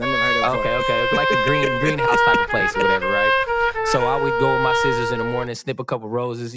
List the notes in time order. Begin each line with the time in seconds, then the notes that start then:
0.01 C#5
0.52 C5
1.97 A#4
2.47 G#4
2.74 A#4
3.00 C5
3.46 A#4
3.74 A4
3.98 A#4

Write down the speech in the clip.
I never heard of before. Okay, okay, like a green greenhouse type of place or whatever, right? So I would go with my scissors in the morning, snip a couple roses.